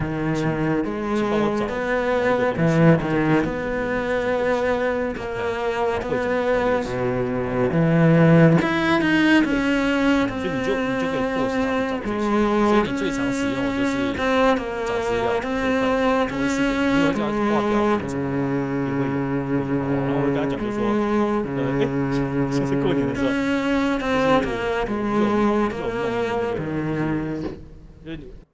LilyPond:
\new Staff \with { instrumentName = "cello" } { \time 4/4 \tempo 4 = 70 dis4 gis4 b4 e8 dis8 | b2 ais4 b4 | b,4 e4 e'8 dis'8 cis'4 | c'2 gis4 cis'4~ |
cis'8 c'8 ais4 c'4 cis'4 | gis4 cis2. | gis4 cis2 cis'4 | c'8 ais8 gis4 ais4 dis4 | }